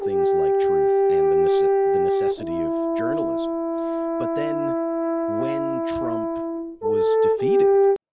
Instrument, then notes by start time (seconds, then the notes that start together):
horn
0.00 G4
2.37 E4
6.81 A4
7.38 G4